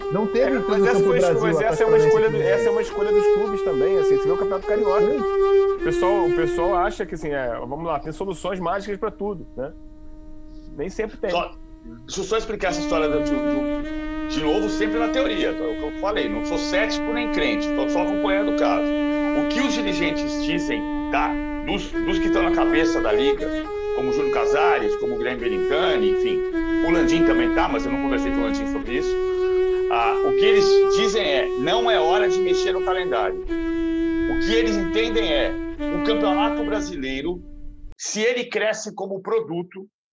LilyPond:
\new Staff \with { instrumentName = "viola" } { \time 4/4 \tempo 4 = 52 g'4. a'8 ais'8 gis'8 g'4 | gis'8 g'8 f'4 dis'2~ | dis'2. d'4 | dis'2 d'2~ |
d'2. e'4 | gis'16 dis'16 gis'4. fis'4 e'4 | cis'4 fis'4 g'4 fis'4~ | fis'4 e'2 d'4 | }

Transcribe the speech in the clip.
Não teve é, mas essa, foi, Brasil, mas essa é uma escolha do, essa é uma escolha dos clubes também, assim, você vê o Campeonato Carioca. O pessoal, o pessoal acha que assim, é, vamos lá, tem soluções mágicas para tudo, né? Nem sempre tem. Só, deixa eu só explicar essa história do, do, de novo, sempre na teoria. É o que eu falei, não sou cético nem crente, estou só acompanhando o caso. O que os dirigentes dizem tá, dos, dos que estão na cabeça da liga, como Júlio Casares, como o Guilherme Berincani, enfim, o Landim também está, mas eu não conversei com o Landim sobre isso. Ah, o que eles dizem é: não é hora de mexer no calendário. O que eles entendem é: o campeonato brasileiro, se ele cresce como produto